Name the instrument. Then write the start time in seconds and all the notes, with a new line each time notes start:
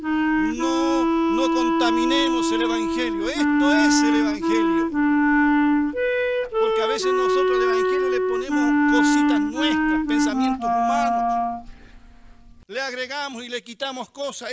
clarinet
0.00 D#4
0.56 E4
3.33 D4
4.38 E4
4.90 D4
5.93 B4
6.51 A4
6.99 F#4
8.46 D4
9.52 D#4
10.04 D4
10.29 C4
10.58 A#3